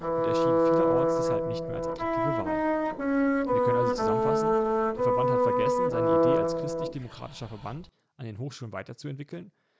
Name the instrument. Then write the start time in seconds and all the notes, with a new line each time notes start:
bassoon
0.00 E3
1.97 E4
2.44 D#4
2.98 C#4
3.45 B3
3.96 A3
4.95 B3
5.90 E3